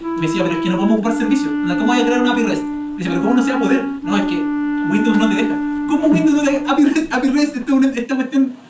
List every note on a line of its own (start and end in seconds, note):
0.00 1.00 E4
1.01 3.01 D4
3.01 4.00 C#4
4.00 7.00 D4